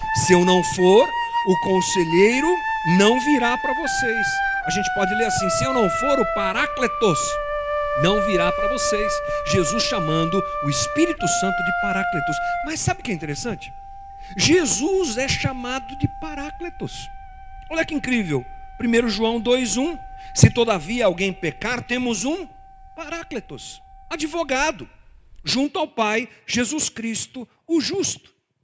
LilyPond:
\new Staff \with { instrumentName = "flute" } { \time 4/4 \tempo 4 = 78 a''4 ais''2 a''4~ | a''4 g''4 fis''4 e''4~ | e''8 d''2.~ d''8~ | d''2~ d''8 f''4.~ |
f''8 g''2.~ g''8~ | g''1~ | g''1~ | g''1 | }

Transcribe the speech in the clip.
Se eu não for, o conselheiro não virá para vocês. A gente pode ler assim: se eu não for, o Parácletos não virá para vocês. Jesus chamando o Espírito Santo de Parácletos. Mas sabe o que é interessante? Jesus é chamado de Parácletos. Olha que incrível. 1 João 2,1. Se todavia alguém pecar, temos um Parácletos, advogado, junto ao Pai, Jesus Cristo, o justo.